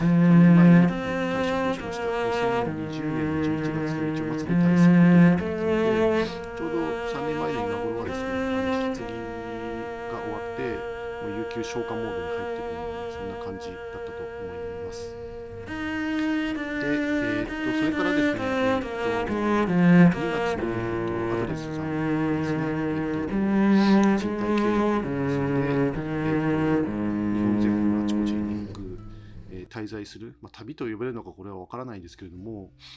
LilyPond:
\new Staff \with { instrumentName = "cello" } { \time 4/4 \tempo 4 = 67 f4 c'4 ais4 dis4~ | dis4 f4 a4 ais4~ | ais4 c'4 ais2~ | ais1~ |
ais4. dis'4 d'4 dis'8 | d'8 c'8 ais8 gis8 f8 ais8 ais,4 | dis2 g4 gis4 | cis4 dis4 gis,2 | }